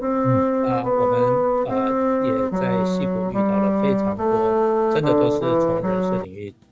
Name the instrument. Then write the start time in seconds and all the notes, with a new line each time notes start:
bassoon
0.00 C4
0.83 B3
1.67 C4
2.51 F#3
3.32 G3
4.17 A3
5.01 D3
5.39 E3
5.81 F#3